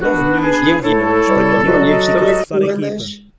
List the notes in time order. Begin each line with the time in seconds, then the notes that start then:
0.00 B3 D4 F#4 B4
0.42 G#4
0.81 A3 E4 A4 C#5
1.26 G3
1.63 F#3 F#4 D#5